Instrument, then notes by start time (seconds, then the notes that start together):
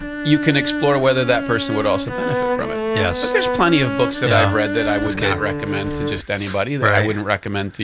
cello
0.00 D4
1.03 C#4
2.08 B3
2.59 A3
3.08 B3
3.62 C#4
4.12 D4
5.14 D3